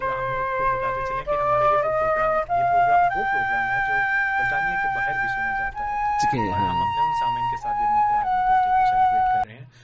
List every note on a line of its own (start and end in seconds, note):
0.00 1.24 C5
1.26 1.82 D5
1.82 2.44 D#5
2.48 3.09 F5
3.09 5.72 G5
5.74 6.35 G#5
6.35 7.59 A#5
7.61 8.22 G#5
8.22 9.44 F#5